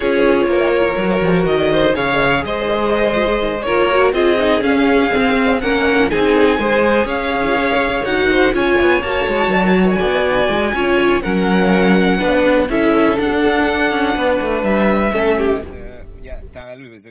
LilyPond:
<<
  \new Staff \with { instrumentName = "violin" } { \time 4/4 \tempo 4 = 123 cis''2. dis''4 | f''4 dis''2~ dis''8 cis''8~ | cis''8 dis''4 f''2 fis''8~ | fis''8 gis''2 f''4.~ |
f''8 fis''4 gis''4 a''4.~ | a''16 gis''2~ gis''8. fis''4~ | fis''2 e''4 fis''4~ | fis''2 e''2 | }
  \new Staff \with { instrumentName = "violin" } { \time 4/4 gis'4 ais'2~ ais'8 c''8 | cis''4 c''2~ c''8 ais'8~ | ais'8 gis'2. ais'8~ | ais'8 gis'4 c''4 cis''4.~ |
cis''4 c''8 cis''2~ cis''8~ | cis''8 d''4. cis''4 ais'4~ | ais'4 b'4 a'2~ | a'4 b'2 a'8 g'8 | }
  \new Staff \with { instrumentName = "viola" } { \time 4/4 f'2 fis'2 | gis'2.~ gis'8 f'8 | fis'8 f'8 dis'8 cis'4 c'4 cis'8~ | cis'8 dis'4 gis'2~ gis'8~ |
gis'8 fis'4 f'4 fis'4.~ | fis'2 f'4 cis'4~ | cis'4 d'4 e'4 d'4~ | d'2. cis'4 | }
  \new Staff \with { instrumentName = "cello" } { \time 4/4 cis'4 ais4 fis8 f8 dis4 | cis4 gis2~ gis8 ais8~ | ais8 c'4 cis'4 c'4 ais8~ | ais8 c'4 gis4 cis'4.~ |
cis'8 dis'4 cis'8 b8 ais8 gis8 fis8~ | fis8 b4 gis8 cis'4 fis4~ | fis4 b4 cis'4 d'4~ | d'8 cis'8 b8 a8 g4 a4 | }
>>